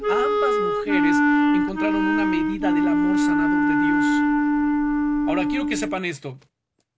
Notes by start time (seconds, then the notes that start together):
0.00 G#4
0.85 D4
1.72 D#4
2.56 D4